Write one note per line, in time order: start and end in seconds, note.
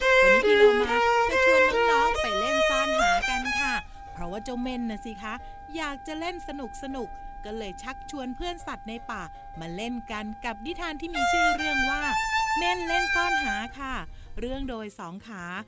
0.00 0.42 C5
0.42 0.85 G#4
0.87 1.30 A#4
1.30 1.71 C5
1.71 2.14 A#4
2.14 2.99 D#5
2.99 3.20 F5
3.22 3.43 G5
3.44 3.86 G#5
3.86 11.14 G5
11.14 11.57 F5
11.58 12.00 G5
12.00 12.86 A5
12.86 13.72 G5